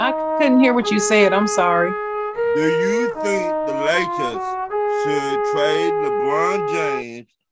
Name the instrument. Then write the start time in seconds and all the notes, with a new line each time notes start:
trombone
0.00 D#4
0.83 G#4
2.35 A#4
3.14 D#4
3.92 F4
4.33 F#4
4.70 G#4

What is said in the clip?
I couldn't hear what you said. I'm sorry. Do you think the Lakers should trade LeBron James